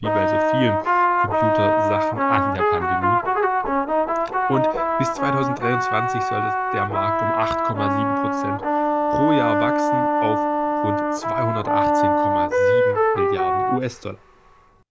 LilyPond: \new Staff \with { instrumentName = "trombone" } { \time 4/4 \tempo 4 = 139 dis'2 f'4 dis'4~ | dis'4 cis'4 gis'8 fis'8 f'8 fis'16 gis'16 | fis'8 cis'8 dis'8 e'8 fis'8 dis'8 e'4 | cis'4 fis'2. |
e'2 cis'2 | d'1~ | d'2 e'4 d'4~ | d'4 b'4 a'8 g'8 fis'4 | }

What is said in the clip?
wie bei so vielen Computersachen an der Pandemie. Und bis 2023 soll der Markt um 8,7 Prozent pro Jahr wachsen auf rund 218,7 Milliarden US-Dollar.